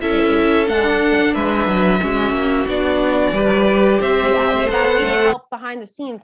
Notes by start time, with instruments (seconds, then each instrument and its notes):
0.00 cello C#4, viola E4, violin A4 E5
0.66 viola D4, cello D4, violin F#5
1.34 cello G#3, violin B4 E5
1.66 cello F#3
2.00 cello G#3, viola C#4, violin F#4
2.32 cello A#3
2.68 cello B3, viola D4, violin D5
3.32 cello G3, viola G4, violin B4
4.00 cello C4, violin C5 E5
4.67 cello B3, viola A4, violin F#5
5.01 cello A3